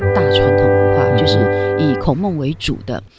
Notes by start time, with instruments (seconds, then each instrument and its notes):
0.00 tuba G2, trombone B3, horn D4, trumpet G4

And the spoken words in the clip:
大传统文化就是以孔孟为主的